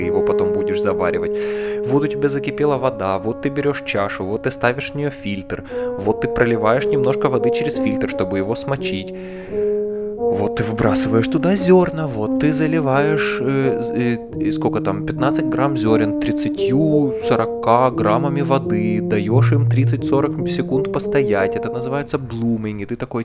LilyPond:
\new Staff \with { instrumentName = "tuba" } { \time 4/4 \tempo 4 = 87 gis1 | cis'1~ | cis'16 b8 ais4 gis4 ais8 c'8 cis'16~ | cis'8. fis4 gis4 ais4 c'16~ |
c'8. cis'4 c'4 gis4 ais16~ | ais8. dis4~ dis16 dis'4 d'4 | g8 a8 ais4 e4 f4 | ais,4 dis8 f8 g8 gis8 ais4 | }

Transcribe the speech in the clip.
его потом будешь заваривать. Вот у тебя закипела вода, вот ты берешь чашу, вот ты ставишь в нее фильтр, вот ты проливаешь немножко воды через фильтр, чтобы его смочить. Вот ты выбрасываешь туда зерна, вот ты заливаешь э, э, и сколько там, 15 грамм зерен, 30-40 граммами воды, даешь им 30-40 секунд постоять, это называется блуминг, и ты такой